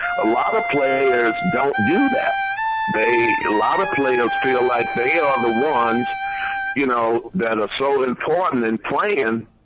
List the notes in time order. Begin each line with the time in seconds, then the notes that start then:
0.00 F5
1.72 G5
2.56 A5
3.40 A#5
3.83 G#5
4.26 G5